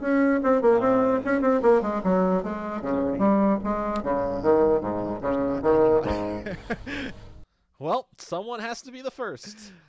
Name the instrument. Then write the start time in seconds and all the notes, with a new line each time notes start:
bassoon
0.00 C#4
0.43 C4
0.61 A#3
0.79 C4
1.24 C#4
1.41 C4
1.62 A#3
1.81 G#3
2.03 F#3
2.43 G#3
2.81 C#3
3.18 G3
3.63 G#3
4.02 C#3
4.42 D#3
4.81 G#2
5.21 C#3
5.62 D#3
6.03 G#2